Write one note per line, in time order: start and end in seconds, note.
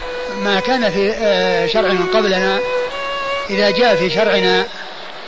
0.00 1.15 B4
1.18 1.74 A#4
1.74 2.32 F#4
2.32 2.90 B4
2.90 3.48 C#5
3.50 4.08 B4
4.08 4.66 A#4